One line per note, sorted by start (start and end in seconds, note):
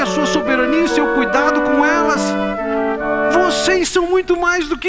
0.00 0.43 F#3
0.00 0.42 F#4
0.00 0.44 A4
0.00 0.88 D5
0.43 0.85 G#3
0.43 1.28 E4
0.43 0.83 B4
0.83 1.30 A#3
0.83 2.10 F#4
0.83 1.27 C#5
1.27 1.93 B3
1.27 2.58 D4
1.27 2.11 D5
1.93 2.14 A3
2.13 2.56 G3
2.13 2.57 B4
2.13 2.95 E5
2.57 2.98 A3
2.57 2.97 C#4
2.57 2.76 A4
2.76 2.97 G4
2.95 3.83 D3
2.95 3.82 A3
2.95 3.83 F#4
2.95 3.80 D5